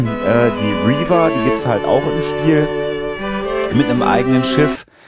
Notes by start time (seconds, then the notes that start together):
0.00 G#3 B3 B4 E5
0.56 D5
1.07 A3 E4 A4 C#5
1.58 D3 F#4 D5
3.18 G3 G4 B4
3.44 A3 C5
3.72 B3 D4 D5
3.95 G3 B3 G4
4.22 C4 E5
4.50 F#4